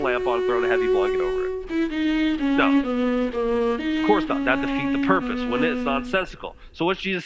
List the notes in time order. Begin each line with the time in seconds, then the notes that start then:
0.00 F#4
1.69 E4
1.90 D#4
2.39 C#4
2.83 B3
3.33 A#3
3.78 D#4
4.28 C#4
5.20 B3